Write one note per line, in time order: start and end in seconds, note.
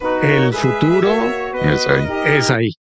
0.00 0.26 B3
0.00 0.51 D#4
0.00 0.51 F#4
0.00 0.23 B4
0.27 0.52 A#3
0.27 0.51 C#5
0.51 1.03 G#3
0.51 1.01 G#4
0.51 1.02 B4
0.51 1.54 E5
1.01 1.52 A#3
1.01 2.03 F#4
1.01 1.53 C#5
1.52 2.03 B3
1.52 2.04 B4
1.52 2.55 D#5
2.04 2.55 D#4
2.04 2.55 G4
2.04 2.55 A#4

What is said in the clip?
el futuro es ahí. Es ahí.